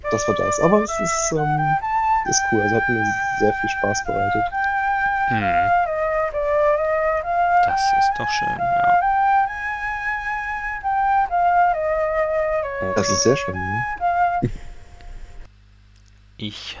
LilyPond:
\new Staff \with { instrumentName = "flute" } { \time 4/4 \tempo 4 = 133 d''2 e''4 fis''8 g''8 | a''4 g''2.~ | g''4 f''4 g''2 | f''4 dis''4 d''4 dis''4 |
f''4 g''4 gis''4 f''4 | g''4 gis''2. | g''4 f''4 dis''2 | cis''2 gis''4 f''4 | }